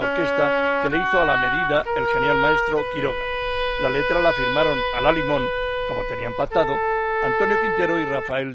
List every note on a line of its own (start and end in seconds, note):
0.00 0.90 C#4
0.90 1.82 F#4
1.85 2.76 A#4
2.76 6.45 B4
6.51 8.31 A4